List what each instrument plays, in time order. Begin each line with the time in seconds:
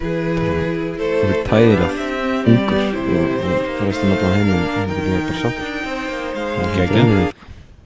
0.00 cello E3, viola E4, violin G#4 B4
0.97 cello A3, violin A4 C5
1.45 cello B3, viola D4, violin G4 D5
1.69 violin E5
1.79 violin F5
1.97 cello C4, violin E5
2.21 viola C4
2.44 cello G3, violin D5
2.66 viola B3
2.91 cello C3, viola E4, violin C5
3.40 cello C4, viola D#4
3.65 cello A#3
3.89 cello A3, violin C5 F5
4.39 cello A#3, viola D4, violin A#4
4.87 cello D#3, viola D#4, violin G5
5.38 cello D#4
5.60 cello D4
5.84 cello C4, violin C5
6.08 cello A#3
6.34 cello G#3, violin F5
6.82 cello A#3, viola D4, violin A#4
7.08 violin G#4